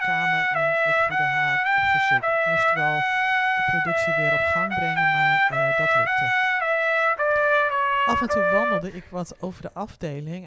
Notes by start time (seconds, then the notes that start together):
0.00 F#5
0.54 E5
1.10 F#5
1.65 G5
2.22 E5
2.76 F#5
3.86 E5
4.70 F#5
4.96 G5
5.51 E5
6.06 F#5
6.61 E5
7.18 D5
7.70 C#5
8.28 D5